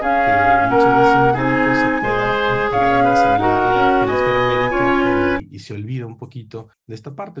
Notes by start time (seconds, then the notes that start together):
0.00 C#4 G#4 F5
0.69 A#3 A#4 F#5
1.33 C4 D#4 G#4 G#5
2.01 G#3 G#4 C5
2.71 C#4 C#5 F5
3.04 B4
3.37 D#4 F#4 A#4 F#5
3.74 C#4
4.06 B3 D#5 G#5
4.69 C#4 F4 C#5
5.04 B4